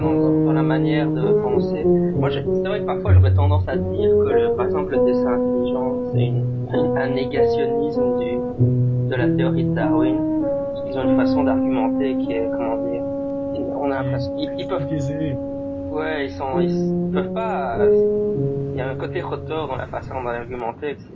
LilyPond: \new Staff \with { instrumentName = "tuba" } { \time 4/4 \tempo 4 = 98 dis2 gis8 fis8 f8 cis8 | fis4 fis,4 fis8 gis8 ais8 fis8 | b2 b,4 b4 | ais4 b4 b,4 e4 |
dis'4 cis'4 c'2 | cis'1~ | cis'2. f4 | fis4 gis4 cis2 | }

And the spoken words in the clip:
dans, dans, la manière de penser. Moi, c'est vrai que parfois j'aurais tendance à dire que, le, par exemple, le dessin intelligent, c'est un négationnisme du, de la théorie de Darwin. Ils ont une façon d'argumenter qui est, comment dire, on a l'impression, ils, ils, peuvent, ouais, ils sont, ils, peuvent pas. Il y a un côté rotor dans la façon d'argumenter.